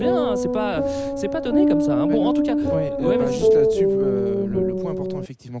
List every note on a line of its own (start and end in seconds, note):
0.00 0.75 B3
0.75 1.50 C#4
1.50 2.62 D4
2.64 3.01 C#4
3.02 3.39 B3
3.40 3.75 A3
3.75 4.50 G3
4.53 5.26 F#3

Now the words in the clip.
bien. hein. C'est pas, c'est pas donné comme ça. hein. Bon, en tout cas, Ouais, Ouais, bah, juste là-dessus, euh, le, le point important effectivement